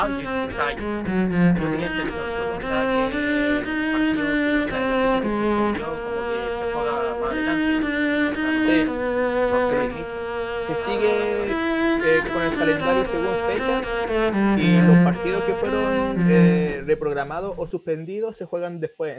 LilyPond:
\new Staff \with { instrumentName = "cello" } { \time 4/4 \tempo 4 = 115 cis'8 c'8 ais8 gis8 fis8 f8 dis8 dis'8 | ais4 c'4 d'4 dis'4 | d'4 c'4 gis4 ais4~ | ais2 dis'4 d'4 |
dis'4 b2 ais4~ | ais2 e'4 f'8 e'8 | d'8 c'8 ais4 c'8 ais8 a8 g8 | f4 ais4 c'4 f4 | }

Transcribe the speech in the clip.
Ah, o sea, yo tenía entendido, o sea, que el partido, o sea, la fecha que se suspendió, como que se juega más adelante, o sea, no, no, se reinicia. Se ah, sigue eh, con el calendario según fecha y los partidos que fueron eh, reprogramados o suspendidos se juegan después.